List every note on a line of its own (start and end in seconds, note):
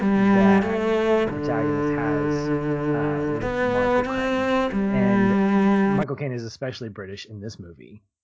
0.00 0.62 G3
0.62 1.27 A3
1.29 3.41 D3
3.41 4.04 B3
4.04 4.70 C4
4.72 6.02 G3